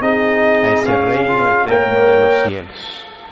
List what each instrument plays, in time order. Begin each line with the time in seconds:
0.00 tuba C4, trombone D#4, horn G#4, trumpet D#5
0.85 tuba C#4, trombone C#4, trumpet F5
1.27 trombone F4
1.68 tuba A#3, trombone A#4, horn C#5, trumpet G5